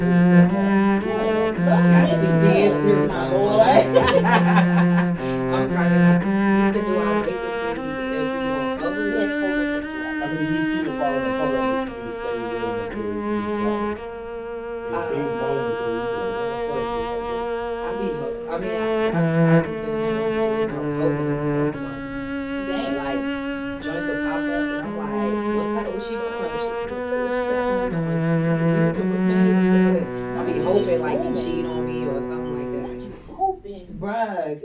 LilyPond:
\new Staff \with { instrumentName = "cello" } { \time 4/4 \tempo 4 = 58 f8 g8 a8 f8 e8 d8 c4 | f4 c8 f8 g8 gis8 ais8 c'8~ | c'8 d'4 dis'4 c'4 ais8~ | ais8 gis4 ais2~ ais8~ |
ais2 a8 e8 a4 | d4 cis'2 d'4 | gis4 ais4 b4 e4 | fis4 b,2. | }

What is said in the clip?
let it play out. You Yeah, might like, love Got makes to see it through, my my boy. I'm cracking up. You said, do I wait to see if people gonna fold? yes, homosexuality. I mean, you see it falling apart, but you just stay with them until it's just like that Uh, big moment to where you be like, man, fuck it. Like, what? I be, ho- I mean, I, I, I just been in that one situation. I was hoping it would fall apart, like, but like joints will pop up, and I'm like, what's up? What's she doing? What she, what's what she got going on? She, we need a roommate. What's good? I be hoping like he cheat on me or something like that. Not you hoping. Bruh,